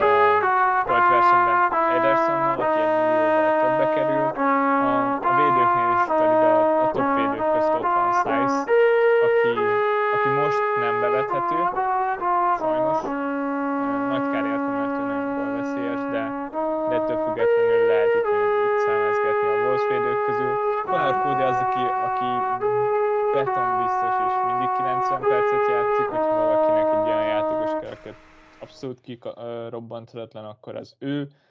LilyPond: \new Staff \with { instrumentName = "trombone" } { \time 4/4 \tempo 4 = 69 gis'8 fis'8 f'4 e'4 dis'4~ | dis'4 cis'4 f'4 dis'4 | cis'8 dis'8 f'8 cis'8 ais'4 gis'4~ | gis'4 f'8 fis'8 f'8 dis'8 cis'4~ |
cis'2. dis'4 | ais'4 gis'2. | fis'2 gis'4 fis'4~ | fis'4 gis'4 dis'2 | }